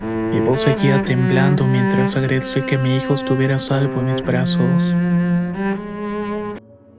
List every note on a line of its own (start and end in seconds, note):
0.00 0.53 A2
0.53 0.77 A3
0.77 1.03 G3
1.06 1.58 F#3
1.60 2.11 G3
2.11 3.69 C4
3.72 4.24 C3
4.25 5.54 F3
5.54 5.76 G3
5.76 6.55 G#3